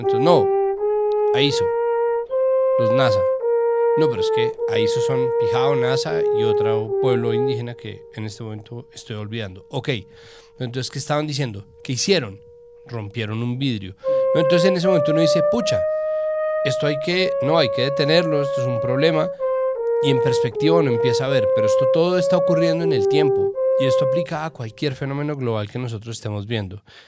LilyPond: \new Staff \with { instrumentName = "horn" } { \time 4/4 \tempo 4 = 79 g'4 gis'4 ais'4 c''4~ | c''8 ais'4 a'8 ais'2 | gis'4 g'8 gis'8 ais'2~ | ais'1~ |
ais'2~ ais'8 c''4 d''8~ | d''8 dis''2 cis''4.~ | cis''4. c''8 ais'4 gis'8 ais'8 | c''4 cis''4 g'4 c''4 | }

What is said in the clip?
Entonces, no, AISO, los NASA. No, pero es que AISO son Pijao, NASA y otro pueblo indígena que en este momento estoy olvidando. Ok, entonces, ¿qué estaban diciendo? ¿Qué hicieron? Rompieron un vidrio. ¿No? Entonces, en ese momento uno dice, pucha, esto hay que, no, hay que detenerlo, esto es un problema. Y en perspectiva uno empieza a ver, pero esto todo está ocurriendo en el tiempo. Y esto aplica a cualquier fenómeno global que nosotros estemos viendo.